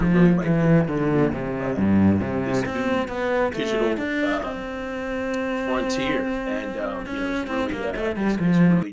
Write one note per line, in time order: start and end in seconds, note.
0.00 0.42 F3
0.44 0.88 E3
0.88 1.32 D3
1.32 1.76 C3
1.76 2.19 G2
2.19 2.64 C3
2.65 3.08 C4
3.08 3.52 B3
3.53 3.97 A3
3.97 4.41 D4
4.42 7.06 C4
7.06 7.47 C#4
7.47 7.69 C4
7.71 7.94 A#3
7.95 8.16 A3
8.16 8.38 G3
8.39 8.83 F3